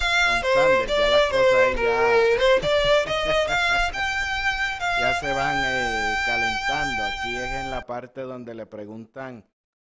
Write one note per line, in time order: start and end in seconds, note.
0.00 0.42 F5
0.42 0.86 C5
0.88 1.30 D5
1.30 1.74 C5
1.76 2.38 A#4
2.38 2.59 C5
2.62 3.06 D5
3.06 3.47 D#5
3.47 3.91 F5
3.93 4.79 G5
4.79 5.22 F5
5.22 7.83 G5